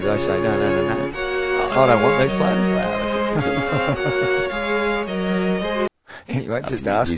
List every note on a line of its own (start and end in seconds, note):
0.00 1.12 C#3
0.00 1.12 F4
0.00 1.14 G#4
0.00 1.12 C#5
1.12 1.69 A#3
1.12 1.70 F#4
1.12 2.79 C#5
1.12 1.68 F#5
1.69 2.25 G#3
1.69 2.24 G#4
1.69 2.25 F5
2.24 2.82 F#3
2.24 2.80 A#4
2.24 3.38 D#5
2.79 3.38 G#3
2.79 3.93 G#4
2.79 3.35 C5
3.38 3.66 C#4
3.38 5.61 C#5
3.38 3.95 F5
3.66 3.93 C4
3.93 4.49 A#3
3.93 4.49 F#4
3.93 4.48 F#5
4.48 5.06 G#3
4.48 5.07 G#4
4.48 5.04 F5
5.06 5.61 F#3
5.06 5.63 A#4
5.06 5.87 D#5
5.61 5.87 G#3
5.61 5.75 G#4
5.61 5.87 C5
5.75 5.87 F#4